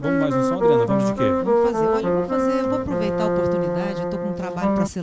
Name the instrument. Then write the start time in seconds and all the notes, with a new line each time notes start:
bassoon
0.00 C#4
0.28 C4
0.59 A#3
0.87 G3
1.16 C4
1.44 A#3
1.71 A3
2.02 F3
2.27 C4
2.89 F3
4.59 G3